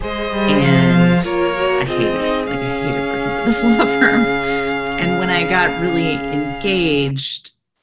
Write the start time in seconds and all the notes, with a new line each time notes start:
0.00 G#3 G#4 C5 D#5
0.32 G3
0.62 F3 F5
1.23 A#3 F4 A#4 C#5
1.55 F#4
1.86 C4 F4 G#4 D#5
2.15 D#4
2.46 C#4 F5
3.73 C#3